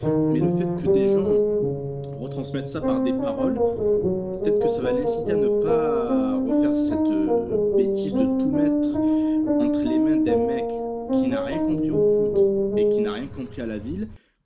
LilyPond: \new Staff \with { instrumentName = "tuba" } { \time 4/4 \tempo 4 = 146 dis4 f4 g4 gis4 | cis2~ cis8. c'4 cis'16~ | cis'16 c'8 ais8 gis8 fis4 gis8 ais8 b16~ | b16 ais8 gis4 ais4 c'4 d'16~ |
d'8. dis'4 ais8 gis8 g4 c'16~ | c'8. d'4 dis'4~ dis'16 d'4 | dis'4 ais2 c'8 cis'8 | dis'8 dis8 gis4 g4 gis4 | }